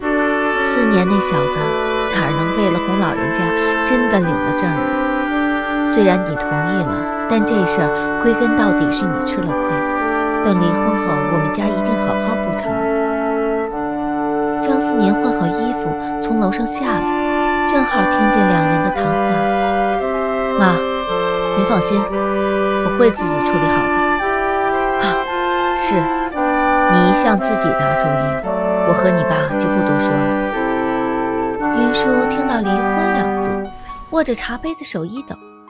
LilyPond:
<<
  \new Staff \with { instrumentName = "flute" } { \time 4/4 \tempo 4 = 57 d''2. c''4 | b'4 a'2.~ | a'4 d''2 e''4~ | e''4 fis''2. |
a''4 g''4 f''4 e''8 d''8~ | d''2 a''4 g''4 | a''4 g''4 e''4 d''8 c''8 | b'4 a'2 g'4 | }
  \new Staff \with { instrumentName = "oboe" } { \time 4/4 a'4 b'2 a'4 | g'2 fis'8 e'8 fis'4~ | fis'4 g'4 a'4 b'4 | a'1 |
d''2 b'4 c''4~ | c''4 b'4 d''4. c''8~ | c''4 d''4 g'4 a'4 | g'2 fis'4 g'4 | }
  \new Staff \with { instrumentName = "clarinet" } { \time 4/4 fis'2 e'2 | d'1~ | d'1 | cis'4 d'2. |
f'4 d'4 g'2 | a'4 g'4 f'4 g'4 | f'8 e'8 d'4 c'4 a4 | d'4 e'4 d'8 c'8 b4 | }
  \new Staff \with { instrumentName = "bassoon" } { \time 4/4 d'8 cis'8 b8 a8 gis4 a4 | b8 c'8 d'2 d4 | d'8 c'8 b8 a8 g8 fis8 g4 | a4 d2. |
d'4 b4 g4 c'4 | f4 g4 d'4 e'4 | f'4 b4 c'4 fis4 | g4 c4 d4 g4 | }
>>